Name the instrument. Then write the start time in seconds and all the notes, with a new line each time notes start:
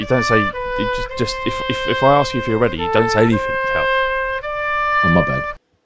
oboe
0.00 D5
0.53 B4
1.09 C5
2.78 A4
3.31 C5
4.42 D5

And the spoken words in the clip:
You don't say. You just, just if, if if I ask you if you're ready, you don't say anything, Cal. Oh, my bad.